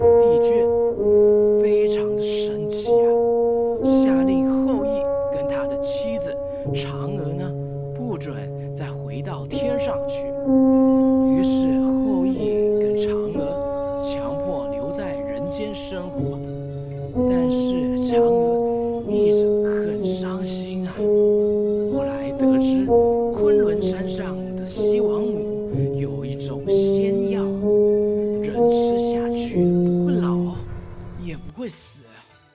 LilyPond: \new Staff \with { instrumentName = "tuba" } { \time 4/4 \tempo 4 = 63 ais4 gis2 ais4 | c'4 cis'2 cis4~ | cis2 cis'4 c'4~ | c'4 gis4 cis'2~ |
cis'4 cis4 b4 ais4 | gis4 fis4 gis4 cis'8 c'8 | ais8 gis8 fis4 gis4 cis4 | g4 gis4 ais4 f4 | }